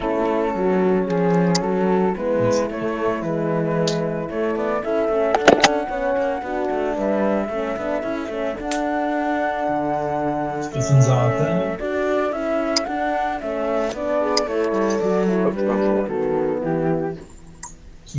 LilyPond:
<<
  \new Staff \with { instrumentName = "flute" } { \time 4/4 \tempo 4 = 112 a'2 gis'4 a'4 | b'4 cis''4 b'2 | cis''8 d''8 e''4 fis''2~ | fis''4 e''2. |
fis''1 | e''2 d''4 e''4 | fis''4 e''4 d''4 cis''4 | d''8 cis''8 b'4 a'4 g'4 | }
  \new Staff \with { instrumentName = "horn" } { \time 4/4 e'4 fis'4 gis'4 fis'4 | e'1~ | e'4 a'2 cis''4 | fis'4 b'4 a'2~ |
a'1~ | a'1~ | a'2~ a'8 gis'8 a'4~ | a'4 g'4 fis'4 e'4 | }
  \new Staff \with { instrumentName = "horn" } { \time 4/4 cis'1 | b4 a4 gis2 | a4 e'8 cis'8 d'4 cis'4 | d'2 cis'8 d'8 e'8 cis'8 |
d'1 | cis'2 fis'4 e'4 | d'4 cis'4 d'4 e'4 | fis'8 e'8 d'4 b2 | }
  \new Staff \with { instrumentName = "cello" } { \time 4/4 a4 fis4 f4 fis4 | gis4 a4 e2 | a8 b8 cis'8 a8 d'8 cis'8 b8 ais8 | b8 a8 g4 a8 b8 cis'8 a8 |
d'2 d2 | a2 d'4 cis'4 | d'4 a4 b4 a8 g8 | fis4 g4 dis4 e4 | }
>>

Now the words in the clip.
j'enlève. On va voir. Ah. Est-ce que tu nous entends? Oh, je pense que je vous Tu